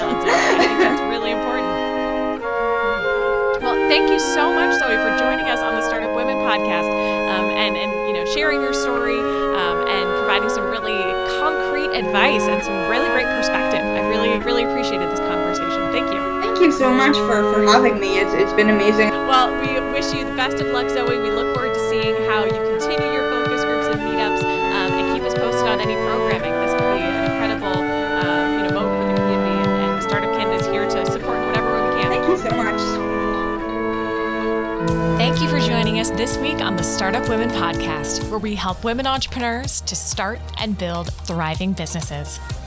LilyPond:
<<
  \new Staff \with { instrumentName = "oboe" } { \time 4/4 \tempo 4 = 50 cis''4 dis''4 f''4 g''4~ | g''4 gis''2 f''8 dis''8 | f''4 fis''4 gis''2 | e''2 dis''4 cis''4~ |
cis''4 e''2 fis''4 | a''4 b''4 g''4 fis''4 | e''2 d''4 e''8 d''8 | cis''4 b'4 a'2 | }
  \new Staff \with { instrumentName = "saxophone" } { \time 4/4 gis'2 cis''8 c''8 ais'4 | dis''8 cis''8 c''2 cis''4~ | cis''2 c''8 cis''8 dis''8 c''8 | gis'4 cis''4. c''8 gis'4~ |
gis'4 cis''2 d''4 | a'4 d''8 cis''8 d''8 e''8 a'4 | b'4 a'8 g'8 fis'4 e'4~ | e'1 | }
  \new Staff \with { instrumentName = "horn" } { \time 4/4 f'4 dis'4 ais'8 gis'8 g'8 f'8 | dis'2~ dis'8 gis'4.~ | gis'4 fis'4. e'8 dis'4 | cis'8 dis'8 e'8 fis'8 gis'4 e'4~ |
e'4 gis'4 a'2 | fis'2 e'4 d'4~ | d'4 cis'4 d'4 b4 | a4. gis8 cis'2 | }
  \new Staff \with { instrumentName = "cello" } { \time 4/4 cis'4 c'4 ais4 dis'8 cis'8 | c'8 ais8 gis2 cis'4 | b4 ais4 gis8 ais8 c'8 gis8 | cis'2 gis4 cis'4~ |
cis'2 a4 d'4~ | d'8 cis'8 b8 a8 b8 cis'8 d'4 | g4 a4 b4 gis4 | a4 e4 a,2 | }
>>